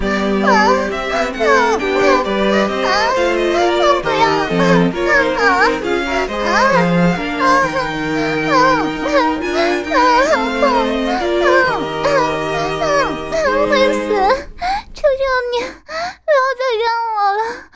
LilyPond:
<<
  \new Staff \with { instrumentName = "violin" } { \time 4/4 \tempo 4 = 134 d''2 e''4 fis''4 | g''4 d''4 dis''4 f''8 dis''8 | d''4 dis''2 cis''8 c''8 | ais'4 f''4 dis''4 f''4~ |
f''4 g''2.~ | g''4 gis''4 g''4 f''4 | dis''4 d''4 dis''2~ | dis''2 c''2 | }
  \new Staff \with { instrumentName = "violin" } { \time 4/4 g'2. a'4 | g'4 b'4 c''2 | ais'8 d''8 c''8 ais'8 a'4 ais'4~ | ais'4 gis'8 ais'8 c''2 |
ais'1~ | ais'2. c''4~ | c''4 ais'2.~ | ais'2 gis'2 | }
  \new Staff \with { instrumentName = "viola" } { \time 4/4 b2 c'2 | d'4 g'2 f'4~ | f'4 g'4 c'4 f'8 dis'8 | cis'8 dis'8 f'8 fis'8 gis'2 |
d'4 dis'2.~ | dis'4 f'4 dis'4 c'4~ | c'4 f'4 g'2~ | g'2 dis'2 | }
  \new Staff \with { instrumentName = "cello" } { \time 4/4 g2 c'8 b8 a4 | b4 g4 c'8 ais8 a4 | ais4 dis4 f4 ais4~ | ais8 c'8 cis'4 gis4 f4 |
ais4 dis2. | dis'4 d'4 dis'4 a4~ | a4 ais4 dis2~ | dis2 gis2 | }
>>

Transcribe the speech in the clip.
啊啊啊！不要！啊啊啊啊啊啊！好痛！嗯嗯嗯，会死！求求你，不要再干我了！